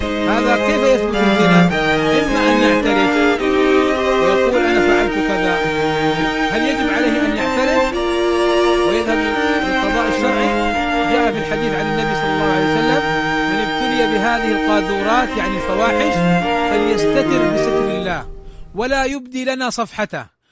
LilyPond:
<<
  \new Staff \with { instrumentName = "violin" } { \time 4/4 \tempo 4 = 106 dis''2 f''4 g''8 gis''8~ | gis''4 f''4 dis''2 | f''4 g''2.~ | g''4 a''4 ais''2 |
g''2 f''2 | g''1~ | g''1 | f''2 dis''2 | }
  \new Staff \with { instrumentName = "violin" } { \time 4/4 c''2 d''4 dis''4 | c''4 ais'8 gis'8 g'4 c''4 | ais'1~ | ais'4 c''4 d''2 |
ais'4 c''2 ais'4~ | ais'1~ | ais'2. c''4~ | c''4 ais'8 gis'4 f'8 g'4 | }
  \new Staff \with { instrumentName = "viola" } { \time 4/4 dis'4 gis'2 ais'4 | dis'4 d'4 dis'4 g'4 | f'4 dis'2.~ | dis'2 f'2 |
dis'2. d'4 | dis'1~ | dis'1~ | dis'4 d'4 dis'4 ais4 | }
  \new Staff \with { instrumentName = "cello" } { \time 4/4 gis2 g8 f8 dis4 | gis4 ais4 c'2 | d'4 dis'4 dis4 dis'4 | d'4 c'4 ais2 |
dis'8 d'8 c'8 ais8 gis4 ais4 | dis1~ | dis4 dis'4. d'8 c'8 ais8 | gis8 f8 ais4 dis2 | }
>>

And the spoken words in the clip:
هذا كيف يثبت الزنا؟ إما أن يعترف ويقول أنا فعلت كذا هل يجب عليه أن يعترف؟ ويذهب للقضاء الشرعي. جاء في الحديث عن النبي صلى الله عليه وسلم من ابتلي بهذه القاذورات يعني الفواحش فليستتر بستر الله ولا يبدي لنا صفحته